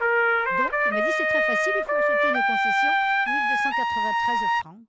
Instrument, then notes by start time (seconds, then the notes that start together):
trumpet
0.00 A#4
0.45 C5
0.71 D5
0.91 D#5
1.87 D5
2.34 G5
3.26 G#5
3.71 A#5